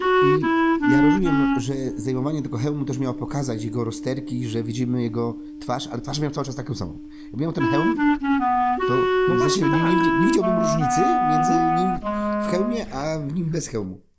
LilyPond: \new Staff \with { instrumentName = "clarinet" } { \time 4/4 \tempo 4 = 150 fis'4 e'4 d'4 cis'4 | d'1~ | d'1~ | d'1~ |
d'2. e'4 | d'8 cis'8 b4 fis'2 | e'2 a4 b4~ | b2 gis2 | }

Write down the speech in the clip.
I ja rozumiem, że zdejmowanie tego hełmu też miało pokazać jego rozterki, że widzimy jego twarz, ale twarz miał cały czas taką samą. Jakby miał ten hełm, to No w zasadzie właśnie, nie, tak. nie, nie widziałbym różnicy między nim w hełmie, a w nim bez hełmu.